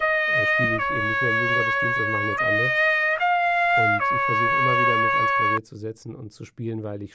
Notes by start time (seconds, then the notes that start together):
0.00 D#5
0.78 C#5
2.37 D#5
3.19 F5
3.99 C#5